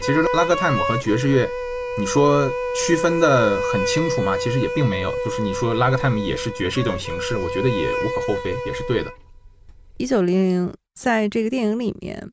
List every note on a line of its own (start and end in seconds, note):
0.00 0.50 B4
0.50 1.03 C#5
1.05 6.74 B4
6.74 7.00 C#5
7.03 9.16 B4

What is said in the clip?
其实拉格泰姆和爵士乐。你说区分的很清楚吗？其实也并没有。就是你说拉格泰姆也是爵士一种形式，我觉得也无可厚非，也是对的。一九零零在这个电影里面，